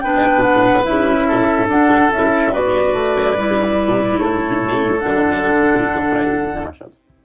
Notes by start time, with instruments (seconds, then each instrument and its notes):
0.00 bassoon B3, clarinet D4, oboe B4, flute G5
0.42 flute F#5
0.82 bassoon C#4, clarinet E4, flute E5
1.28 oboe A4
1.67 bassoon D4, clarinet D4, flute F#5
2.12 bassoon C#4, clarinet E4, flute E5
2.52 bassoon B3, clarinet F#4, oboe B4, flute D5
2.93 bassoon A3
3.35 bassoon G3, clarinet E4
4.18 bassoon A3, oboe A4, flute C#5
4.99 bassoon D3, clarinet D4, flute F#5